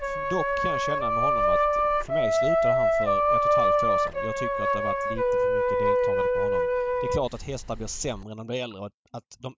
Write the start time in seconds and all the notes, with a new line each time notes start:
0.00 C#5
0.99 D5
2.08 E5
3.05 D5
4.13 C#5
5.16 B4